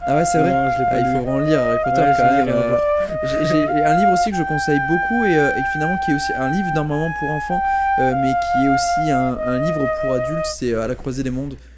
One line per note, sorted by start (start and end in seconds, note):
0.00 1.22 F5
1.24 1.83 D#5
1.83 2.45 F5
2.45 3.07 D5
3.07 3.67 D#5
3.67 4.28 F5
4.31 6.88 G5
6.88 7.49 G#5
7.49 8.10 G5
8.10 9.33 F5
9.35 10.58 D#5